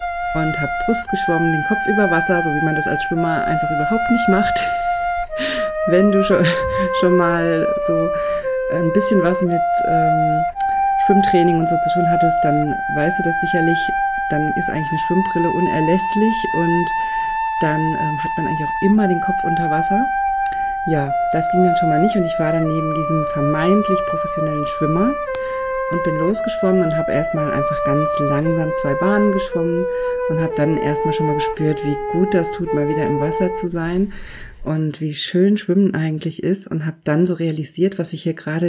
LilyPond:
\new Staff \with { instrumentName = "flute" } { \time 4/4 \tempo 4 = 57 f''4 g''2 f''4~ | f''4 dis''4 c''4 d''4 | c''4 f''4 g''4 f''4 | g''2 a''2~ |
a''2 g''2 | f''4 e''8 d''2~ d''8 | c''4 e''4 d''4 c''4 | b'4 a'4 gis'4 a'4 | }